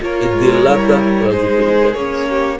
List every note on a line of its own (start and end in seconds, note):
0.00 0.33 A#3
0.00 0.65 F4
0.00 1.30 A#4
0.00 1.30 C#5
0.33 0.65 G#3
0.66 1.30 G3
0.66 1.30 E4
1.30 1.94 G#3
1.30 1.94 D#4
1.30 2.27 G#4
1.30 1.93 C5
1.93 2.59 A#3
1.93 2.59 C#4
1.93 2.58 C#5
2.29 2.59 G4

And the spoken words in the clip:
e delata para as autoridades.